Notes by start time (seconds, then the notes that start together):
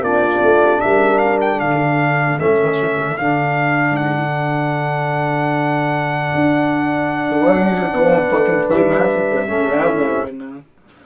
0.00 A#3 D4 F4 D5
0.41 A3
0.80 G3 A#4 E5
1.18 F5
1.41 G5
1.59 D3 A4 F5
2.39 A3 C#4 E5
3.17 D3 D4 F5
3.95 F#5
6.34 D4
7.54 C#4
7.92 B3 B4
8.30 A3
8.70 G3 E5
9.48 A3 C#4 A4
9.86 E4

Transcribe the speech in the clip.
I imagine that 32 is not 4K. So that's logic, right? 1080. So why don't you just go and fucking play Mass Effect? Do you have that right now.